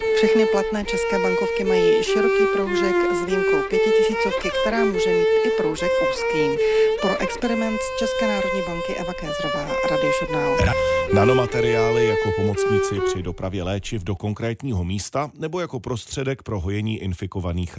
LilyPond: \new Staff \with { instrumentName = "violin" } { \time 4/4 \tempo 4 = 146 a'2 ais'2 | a'4 g'4. f'4. | g'4 a'4 ais'8 c''16 d''16 c''8 g'8 | a'2 c''4 ais'4 |
a'4 d''8 c''16 ais'16 c''2~ | c''2~ c''8 d''4 c''8~ | c''4 b'4 c''4 g'4 | a'2~ a'8 g'4 fis'8 | }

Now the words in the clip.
Všechny platné české bankovky mají široký proužek s výjimkou pětitisícovky, která může mít i proužek úzký. Pro experiment České národní banky banky Eva Kézrová, Radiožurnál. Nanomateriály jako pomocníci při dopravě léčiv do konkrétního místa nebo jako prostředek pro hojení infikovaných